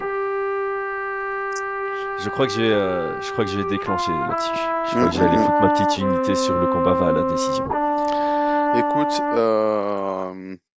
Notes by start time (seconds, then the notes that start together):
0.00 G4
3.86 F4
4.29 E4
5.15 D4
5.98 C4
7.71 D4